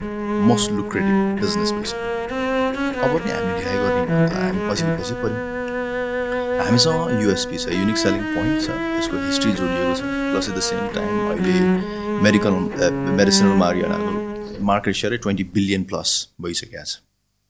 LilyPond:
\new Staff \with { instrumentName = "cello" } { \time 4/4 \tempo 4 = 132 gis2 g4 gis4 | ais4 c'4 cis'8 b8 ais4 | b4 e8 fis8 gis8 e8 b4~ | b1~ |
b4 e'4 dis'4 e'4 | cis'4 c'4 cis'4 ais4 | gis4 fis4 gis2 | cis4 g4 gis2 | }